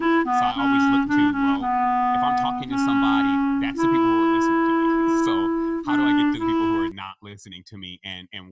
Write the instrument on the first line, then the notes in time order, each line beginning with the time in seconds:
clarinet
0.00 E4
0.25 B3
0.55 C#4
1.06 D4
1.32 C#4
1.59 B3
2.68 C#4
3.74 E4
5.84 D4
6.36 E4